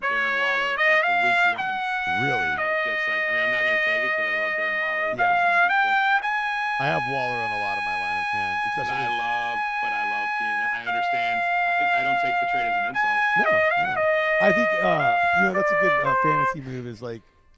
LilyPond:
\new Staff \with { instrumentName = "trumpet" } { \time 4/4 \tempo 4 = 116 cis''4. dis''8 f''4 fis''4~ | fis''4 dis''2.~ | dis''2 f''4 g''4 | gis''1~ |
gis''1~ | gis''4 f''2.~ | f''4 gis''4 dis''8 f''16 fis''16 dis''4~ | dis''4 f''4 d''4 c''4 | }